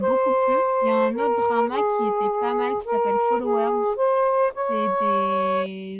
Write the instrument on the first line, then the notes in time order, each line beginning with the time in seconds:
saxophone
0.00 C5
1.13 A#4
1.69 G#4
2.84 A#4
3.41 G#4
3.95 C5
4.54 C#5